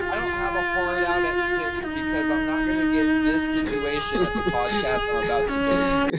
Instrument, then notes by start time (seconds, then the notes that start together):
cello
0.00 F4
1.83 D#4
3.68 G#4
5.48 C#4